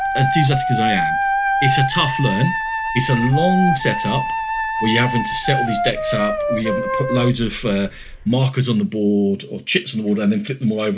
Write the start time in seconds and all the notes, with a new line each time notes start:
0.00 G5
0.49 F#5
0.95 G5
1.88 A5
3.31 G5
3.78 A5
5.43 G5
5.66 F5
5.93 D#5
6.37 D5
6.64 C5